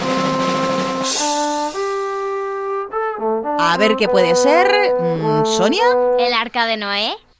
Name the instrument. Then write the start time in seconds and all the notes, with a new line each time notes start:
trombone
0.00 C4
1.18 D4
1.73 G4
2.91 A4
3.18 A3
3.43 D4
3.74 C4
4.05 B3
5.20 A3
5.76 B3